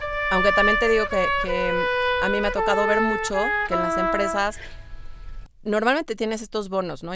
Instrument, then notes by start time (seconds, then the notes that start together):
oboe
0.00 D5
1.09 C#5
1.47 B4
2.56 A4
3.33 G#4
3.69 E4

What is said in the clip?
Aunque también te digo que, que a mí me ha tocado ver mucho que en las empresas normalmente tienes estos bonos, ¿no?